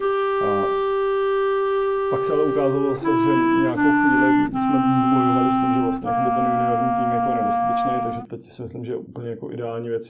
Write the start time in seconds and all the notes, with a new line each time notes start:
0.00 G4
3.01 E4
3.73 D4
4.51 C4
6.01 A#3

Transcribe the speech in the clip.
A pak se ale ukázalo se, že nějakou chvíli jsme bojovali s tím, že vlastně jakoby ten juniorní tým jako je nedostatečný, takže teď si myslím, že úplně jako ideální věc